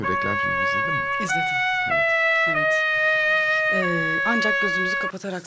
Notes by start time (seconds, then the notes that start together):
0.02 C#5
1.28 F#5
1.90 E5
2.54 D#5
3.82 C#5